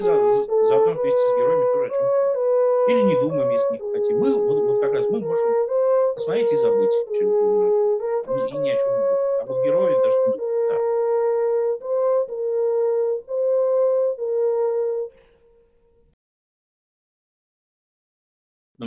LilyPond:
\new Staff \with { instrumentName = "horn" } { \time 4/4 \tempo 4 = 127 gis'4 a'4 b'2 | cis''4 b'2 cis''4 | gis'2. ais'4 | c''4 ais'2 gis'4~ |
gis'4 ais'8 c''8 cis''2 | c''2 ais'2~ | ais'4 c''4 ais'2 | c''2 ais'2 | }